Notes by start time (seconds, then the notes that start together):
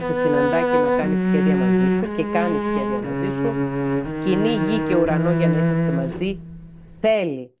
0.00 B3
1.02 F#3
2.04 G#3
3.03 C#3
4.04 D#3
5.09 E3